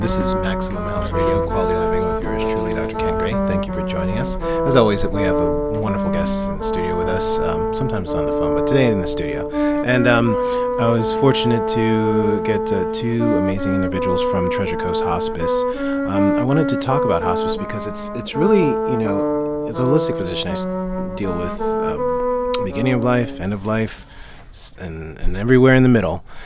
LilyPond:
\new Staff \with { instrumentName = "bassoon" } { \time 4/4 \tempo 4 = 82 fis4 gis8 e8 a4 a,4 | a8 g8 fis4 e4 d4 | g4 a2 d4~ | d4 d'8 cis'8 b4 a4~ |
a2 d'8 cis'8 b4 | a4 b8 cis'8 d'8 cis'8 b8 a8 | gis4 a4 d4 e4 | fis4 gis8 a8 b4 cis4 | }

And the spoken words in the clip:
This is Maximum Health Radio, Quality Living, with yours truly, Dr. Ken Gray. Thank you for joining us. As always, we have a wonderful guest in the studio with us. Um, sometimes on the phone, but today in the studio. And um, I was fortunate to get uh, two amazing individuals from Treasure Coast Hospice. Um, I wanted to talk about hospice because it's it's really you know, as a holistic physician, I deal with uh, beginning of life, end of life and, and everywhere in the middle.